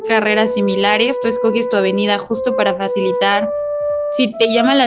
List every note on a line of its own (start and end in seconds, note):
0.00 0.24 A4
0.24 2.28 B4
2.29 2.79 C5
2.79 3.30 B4
3.30 4.31 D5
4.32 4.83 E5